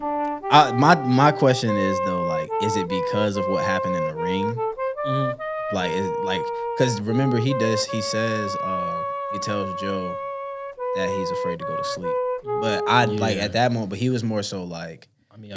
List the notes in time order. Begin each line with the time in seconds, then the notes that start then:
0.00 D4
0.40 G4
1.65 C5
2.47 A4
2.87 B4
3.33 C5
4.13 A#4
4.54 A4
4.76 C5
4.94 D5
5.38 D#5
5.77 A#4
7.05 G#4
7.46 C5
7.85 C#5
10.77 B4
11.57 C#5
12.00 B4
12.42 G#4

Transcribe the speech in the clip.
I, my my question is though, like, is it because of what happened in the ring? Mhm. Like, is, like, because remember he does. He says, um, he tells Joe that he's afraid to go to sleep. But I like at that moment, but he was more so like I mean, I,